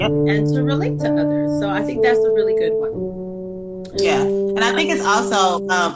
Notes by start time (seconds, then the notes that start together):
0.00 D3
0.99 D4
1.94 A3
2.94 F#3
3.94 G3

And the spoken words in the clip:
yep. and to relate to others. So I think that's a really good one. Yeah. And I think it's also, um,